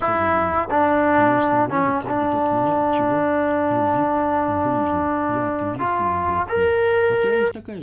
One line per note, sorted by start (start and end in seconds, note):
0.00 0.68 E4
0.70 1.69 D4
1.69 2.03 C#4
2.07 5.78 D4
5.78 6.46 F4
6.48 7.51 A#4